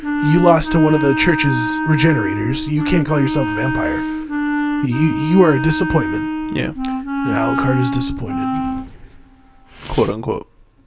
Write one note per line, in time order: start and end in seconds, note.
0.00 0.61 D4
0.61 2.74 D#4
2.74 3.04 D4
3.05 4.26 D#4
4.26 4.88 D4
4.88 6.72 D#4
6.72 7.02 C4
7.02 8.23 C#4
8.23 8.85 C4